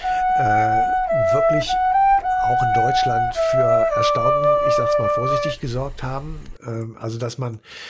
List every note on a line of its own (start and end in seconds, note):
0.00 1.07 F#5
1.07 1.63 E5
1.66 1.92 F#5
1.92 2.20 G5
2.22 3.33 F#5
3.34 3.90 E5
3.90 5.57 D5